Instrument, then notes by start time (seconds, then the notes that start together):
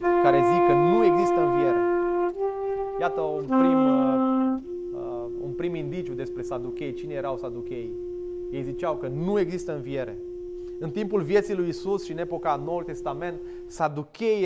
saxophone
0.00 F4
2.31 G4
3.45 C4
4.59 F4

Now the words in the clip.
care zic că nu există înviere. Iată un prim, uh, uh, un prim indiciu despre saduchei. Cine erau saducheii? Ei ziceau că nu există înviere. În timpul vieții lui Isus și în epoca Noului Testament, saducheii